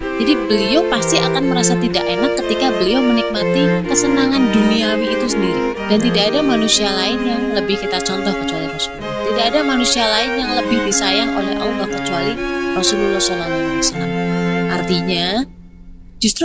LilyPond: <<
  \new Staff \with { instrumentName = "violin" } { \time 4/4 \tempo 4 = 125 c''1 | d''4 dis''4 d''4 c''4 | ais'4 dis''4 c''4 ais'4 | dis''1 |
f''2~ f''8. dis''4 f''16~ | f''8. g''4 gis''8 fis''8 f''4 dis''16~ | dis''8. f''4 gis''4 g''4~ g''16~ | g''4 f''2. | }
  \new Staff \with { instrumentName = "violin" } { \time 4/4 g'4 a'4 ais'4 a'4 | ais'4 c''4 ais'4 a'4 | f'4 ais'4 gis'8 g'8 f'4 | ais'8 gis'8 g'4 gis'2~ |
gis'2~ gis'8. c''4 cis''16~ | cis''4.~ cis''16 c''4 gis'4~ gis'16~ | gis'4.~ gis'16 cis''2~ cis''16 | c''4 a'2. | }
  \new Staff \with { instrumentName = "viola" } { \time 4/4 e'4. f'8 g'4 f'4~ | f'2.~ f'8 dis'8 | d'4 dis'2 cis'8 c'8 | ais2 c'2 |
cis'2~ cis'8. gis'4~ gis'16~ | gis'8. ais'4 dis'4 cis'4~ cis'16~ | cis'16 c'8 cis'4 f'2~ f'16 | e'4 c'2. | }
  \new Staff \with { instrumentName = "cello" } { \time 4/4 c'8 b8 a4 e4 f4 | ais4 a4 ais4 f4 | ais,4 g4 gis2 | g8 f8 dis4 gis2 |
cis'2~ cis'8. gis4 cis'16~ | cis'8. ais4 gis4 cis'4 gis16~ | gis8. cis4 cis'4 c'16 ais4 | c'4 f2. | }
>>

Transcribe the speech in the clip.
Jadi beliau pasti akan merasa tidak enak ketika beliau menikmati kesenangan duniawi itu sendiri. Dan tidak ada manusia lain yang lebih kita contoh kecuali Rasulullah. Tidak ada manusia lain yang lebih disayang oleh Allah kecuali Rasulullah SAW. Artinya, justru